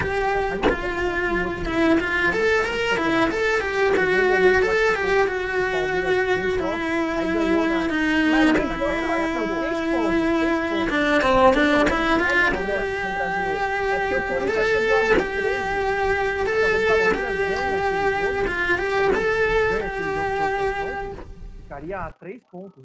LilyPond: \new Staff \with { instrumentName = "cello" } { \time 4/4 \tempo 4 = 91 g'4 f'4. e'8 f'8 a'8 | ais'8 e'8 a'8 g'8 fis'4 a'8 g'8 | fis'2 e'2 | dis'4 e'2.~ |
e'8 d'8 c'8 d'8 e'8 f'8 g'4~ | g'2 a'4 g'4~ | g'4 a'4 g'2 | f'8 g'8 a'4 g'2 | }